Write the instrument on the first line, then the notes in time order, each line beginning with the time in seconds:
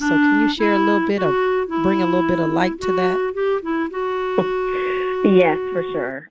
clarinet
0.00 D4
0.57 E4
1.14 F#4
1.67 E4
2.78 F#4
3.33 G4
3.61 E4
3.90 F#4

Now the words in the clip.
So, can you share a little bit or bring a little bit of light to that? Yes, for sure.